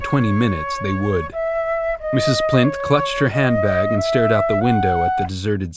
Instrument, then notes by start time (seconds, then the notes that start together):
flute
0.00 C#5
1.32 E5
1.99 D#5
2.62 C#5
3.30 D#5
3.97 E5
4.60 F#5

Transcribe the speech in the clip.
twenty minutes, they would. Mrs. Plinth clutched her handbag and stared out the window at the deserted